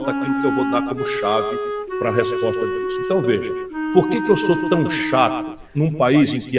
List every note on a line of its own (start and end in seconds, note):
0.00 0.92 C#4
0.94 1.86 G#4
1.87 3.70 F#4
3.70 5.54 D#4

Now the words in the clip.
daquilo que eu vou dar como chave para a resposta disso. Então, veja, por que, que eu sou tão chato num país em que